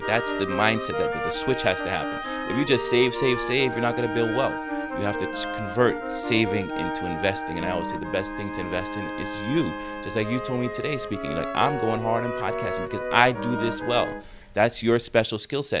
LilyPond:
<<
  \new Staff \with { instrumentName = "flute" } { \time 4/4 \tempo 4 = 135 dis''2 f''4 g''4~ | g''4 gis''4 ais''4. gis''8 | g''1 | f''2. g''4~ |
g''4 ais''4 gis''2~ | gis''2. dis''4~ | dis''4 e''4 fis''4 dis''4 | e''4 dis''4 cis''8 dis''8 b'4 | }
  \new Staff \with { instrumentName = "oboe" } { \time 4/4 ais'4 c''8 dis''4 d''8 dis''4~ | dis''2. d''4 | ais'2. c''4~ | c''4 ais'2.~ |
ais'2 c''2~ | c''1~ | c''4 cis''2 b'4 | cis''4 b'4 ais'4 gis'4 | }
  \new Staff \with { instrumentName = "clarinet" } { \time 4/4 g'2 ais'2~ | ais'4 dis'8 f'8 g'4 f'4 | dis'1~ | dis'4 d'8 dis'8 f'8 d'8 dis'4~ |
dis'1~ | dis'2. gis'4~ | gis'2 fis'2~ | fis'2 dis'2 | }
  \new Staff \with { instrumentName = "bassoon" } { \time 4/4 dis'8 d'8 c'4 ais4 dis'4 | d'16 dis'16 d'8 c'4 ais2 | dis4 dis'4. d'8 c'8 ais8 | gis4 ais8 c'8 d'8 ais8 dis'4~ |
dis'4 g4 gis2~ | gis1~ | gis4 cis'4 ais4 b4 | ais4 b4 g4 gis4 | }
>>